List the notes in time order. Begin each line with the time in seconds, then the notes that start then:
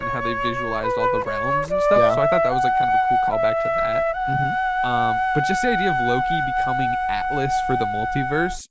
0.00 C#5
0.82 B4
1.25 C#5
1.69 D5
2.09 E5
2.49 F#5
3.30 E5
4.13 F#5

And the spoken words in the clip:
and how they visualized all the realms and stuff. Yeah. So I thought that was like kind of a cool callback to that. Mhm. Um, but just the idea of Loki becoming Atlas for the multiverse